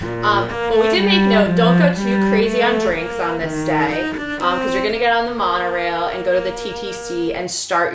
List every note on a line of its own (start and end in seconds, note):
0.01 0.50 A#2
0.50 0.73 A#3
0.73 0.97 A3
0.97 1.45 G3
1.46 1.95 F3
1.96 2.43 G3
2.43 2.92 A3
2.92 3.41 A#3
3.43 3.91 D#3
3.91 4.15 D#4
4.17 4.41 D4
4.41 4.90 C4
4.90 7.45 A#3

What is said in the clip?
Um, but we did make note: don't go too crazy on drinks on this day. Because you're going to get on the monorail and go to the TTC and start